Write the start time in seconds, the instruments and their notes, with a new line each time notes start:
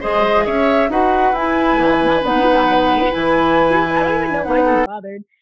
0.00 bassoon G#3, clarinet G#4, oboe C5, flute D#5
0.45 bassoon C#4, oboe C#5, flute E5
0.89 bassoon D#4, clarinet F#4, oboe B4, flute F#5
1.32 bassoon E4, clarinet E4, flute G#5
1.78 bassoon E3
2.22 bassoon B3, clarinet D#4, flute F#5
3.10 bassoon E3, clarinet E4, flute G#5
4.42 bassoon B3, clarinet D#4, flute F#5
4.65 oboe A4